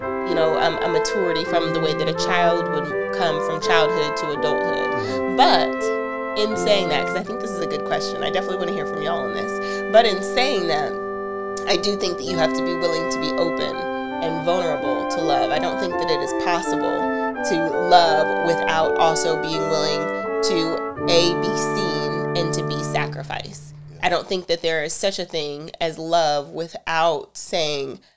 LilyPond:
<<
  \new Staff \with { instrumentName = "trumpet" } { \time 4/4 \tempo 4 = 83 c''2. d''4~ | d''4 c''4 d''4 e''4~ | e''4 f''4 d''2~ | d''1~ |
d''4 e''2 g''4~ | g''2 a''2 | g''8 fis''8 g''4 fis''4 e''4~ | e''4 d''2. | }
  \new Staff \with { instrumentName = "horn" } { \time 4/4 g'4 a'8 b'8 c''2 | b'4 a'4 g'2 | a'2 g'2~ | g'1~ |
g'1 | c''2. f''8 e''8 | d''8 c''8 b'4 fis'4 b'4 | a'4 fis'2. | }
  \new Staff \with { instrumentName = "trombone" } { \time 4/4 e'2 g'4 a'4 | g'8 f'8 e'4 d'4 c'4~ | c'2 b2~ | b1~ |
b4 c'2~ c'8 d'8 | e'8 f'8 g'8 e'8 f'8 g'8 a'4 | d'1 | cis'4 a2. | }
  \new Staff \with { instrumentName = "tuba" } { \time 4/4 c'8 b8 a4 e4 f4 | g4 a4 b4 c'4 | a4 f4 g2~ | g1~ |
g4 c'2.~ | c'8 d'8 e'8 c'8 f'8 e'8 d'8 c'8 | b8 a8 g4 a4 g4 | a4 d2. | }
>>